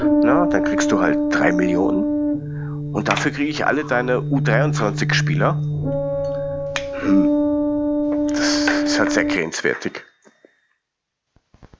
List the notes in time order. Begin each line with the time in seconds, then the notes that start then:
0.00 D4
2.33 D3
5.84 C#4
7.04 D4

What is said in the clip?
na, dann kriegst du halt drei Millionen, und dafür kriege ich alle deine U23-Spieler. Hm. Das ist halt sehr grenzwertig.